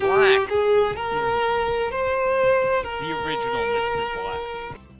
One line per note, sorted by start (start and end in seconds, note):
0.00 0.47 G4
0.48 0.96 G#4
0.96 1.91 A#4
1.91 2.83 C5
2.83 4.74 A#4